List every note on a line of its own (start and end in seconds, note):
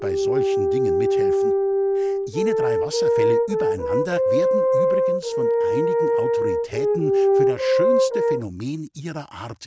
0.00 2.33 G4
2.33 2.90 A4
2.90 3.48 A#4
3.48 3.77 A4
3.78 4.07 B4
4.08 5.22 C5
5.22 6.68 A#4
6.71 6.97 G#4
6.97 7.56 G4
7.57 8.11 C5
8.11 8.40 A#4